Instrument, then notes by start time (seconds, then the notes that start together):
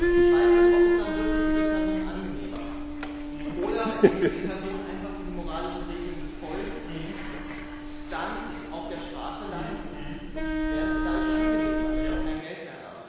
viola
0.00 F4
1.03 D#4
2.06 D4
10.34 D#4